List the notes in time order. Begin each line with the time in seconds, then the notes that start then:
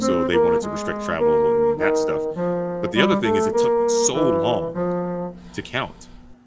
0.00 C4
0.31 A#3
0.60 G#3
1.17 A#3
1.76 D#3
2.35 F3
2.94 G3
3.22 A3
3.52 A#3
4.13 E3
4.73 F3